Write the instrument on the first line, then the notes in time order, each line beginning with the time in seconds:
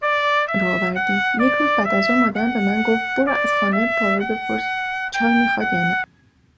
trumpet
0.01 D5
0.47 E5
0.94 F#5
1.38 D5
1.84 E5
2.35 F#5
3.26 D5
3.72 E5
4.19 F#5
5.13 G5
5.59 F#5